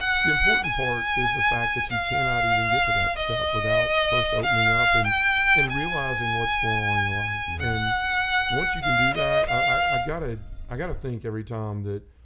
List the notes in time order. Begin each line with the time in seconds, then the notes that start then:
0.00 F#5
0.63 G#5
1.89 F5
3.16 D#5
4.42 F5
5.04 G5
5.69 G#5
7.59 F#5
8.82 F5
9.15 D#5
9.47 F5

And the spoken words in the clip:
the important part is the fact that you cannot even get to that step without first opening up and and realizing what's going on in your life. Mhm. And once you can do that, I, I, I gotta I gotta think every time that